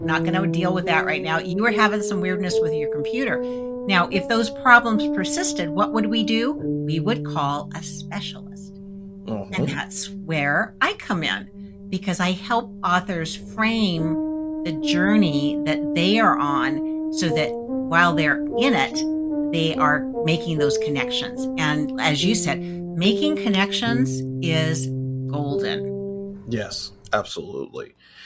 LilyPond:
\new Staff \with { instrumentName = "tuba" } { \time 4/4 \tempo 4 = 73 e4 fis4 gis4 a4 | b4 cis'4 d'2 | d4 g2.~ | g1~ |
g4 dis'4 d'2 | dis'4 ais8 c'8 d'8 ais8 dis'8 d'8 | c'8 ais8 a8 b8 c'4 f4 | g4 c2 g4 | }